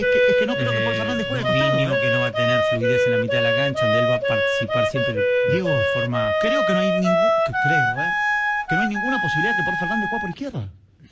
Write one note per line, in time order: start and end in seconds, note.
0.01 0.48 B4
0.48 1.41 C#5
1.42 1.89 D#5
1.90 2.33 C#5
2.33 2.80 D#5
2.80 3.27 B4
3.27 3.74 C#5
3.74 4.21 D#5
4.21 4.68 C#5
4.68 4.91 D#5
4.94 5.14 C#5
5.14 5.61 B4
5.64 6.10 C#5
6.11 7.03 D#5
7.03 7.50 E5
7.51 7.95 F#5
7.95 8.65 G#5
8.67 8.90 F#5
8.93 10.33 G#5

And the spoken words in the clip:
es que- es que no creo que Paul Fernández juegue de costado, dominio, ¿eh? que no va a tener fluidez en la mitad de la cancha, donde él va a participar siempre Diego, de forma. creo que no hay ningún, que creo, ¿eh? Que no hay ninguna posibilidad que por Fernández juegue por izquierda.